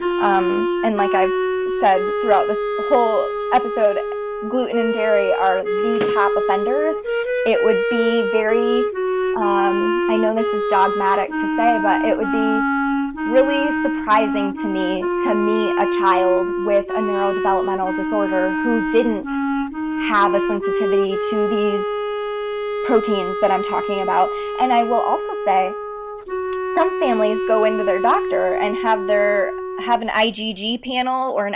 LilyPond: \new Staff \with { instrumentName = "clarinet" } { \time 4/4 \tempo 4 = 64 f'4 fis'4 gis'2~ | gis'4 ais'4 gis'4. ais'16 b'16 | ais'4 gis'8 fis'8 f'4 gis'4 | dis'4 cis'4 dis'4 cis'8 dis'8 |
f'2 fis'4 dis'4~ | dis'8 cis'8 dis'8 f'8 g'8 gis'4.~ | gis'1 | fis'1 | }